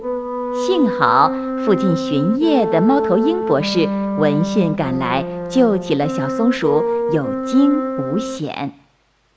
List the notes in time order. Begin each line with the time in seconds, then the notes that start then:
0.00 B3
1.19 C4
2.39 A3
3.56 G3
4.80 F3
5.99 C4
6.61 A#3
7.20 C4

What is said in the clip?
幸好附近巡夜的猫头鹰博士闻讯赶来，救起了小松鼠，有惊无险。